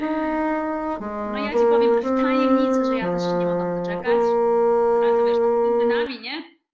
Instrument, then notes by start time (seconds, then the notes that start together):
bassoon
0.00 D#4
0.99 G#3
1.51 A#3
2.02 C4
3.00 F3
4.04 A#3